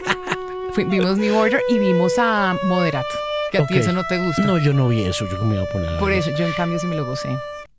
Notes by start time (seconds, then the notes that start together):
0.00 F#4
1.17 B4
2.35 C#5
2.93 D5
3.52 E5
4.71 D5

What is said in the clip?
Fui- vimos New Order y vimos a Moderat, que a ti eso no te gusta. No, yo no vi eso. Yo que me iba a poner Por eso, yo en cambio sí me lo gocé.